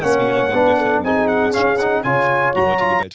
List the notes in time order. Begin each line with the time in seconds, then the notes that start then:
0.00 A#3 C#4 C#5 F#5
0.53 B3 D4 B4
0.77 A4
1.03 C4 D#4 G#4 G#5
1.27 F#5
1.51 C#4 F5
1.77 D#4 F#5
2.03 C#3 F4 C#5 G#5
2.54 F#3 F#4 A#5
2.79 F4